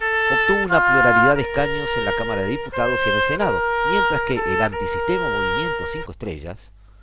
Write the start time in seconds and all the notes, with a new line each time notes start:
0.00 A4
0.68 F4
1.34 A#4
2.72 C5
3.39 A#4
4.35 A4
4.71 A#4